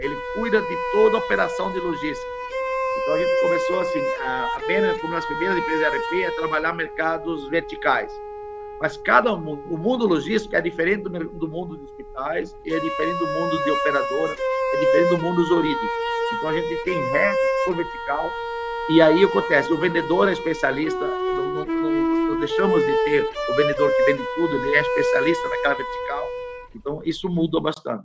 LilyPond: \new Staff \with { instrumentName = "violin" } { \time 4/4 \tempo 4 = 72 b'2. c''4~ | c''4 ais'8 a'8 ais'2 | gis'1~ | gis'2.~ gis'16 cis''8.~ |
cis''4~ cis''16 c''4 ais'4.~ ais'16~ | ais'16 c''4 ais'2~ ais'8.~ | ais'4 fis'4 e'4 a'4 | d''8 c''8 b'2. | }